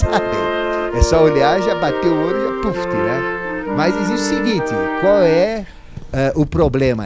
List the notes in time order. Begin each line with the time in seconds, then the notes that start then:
0.00 A3 F4 C5 D#5
0.90 A#3 A#4 D5
1.82 D#4 G4 C5
2.29 C4
2.71 F3 F4 A4
3.45 D#4
3.61 G3 D4 A#4
4.09 A4
4.54 D#3 D#4 G4
5.01 D4